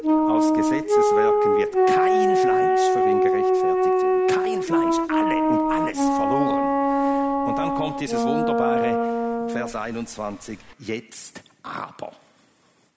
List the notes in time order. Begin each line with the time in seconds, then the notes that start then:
0.00 D#4
0.84 G#4
1.69 F#4
4.64 E4
5.06 D#4
5.90 C#4
8.04 A#3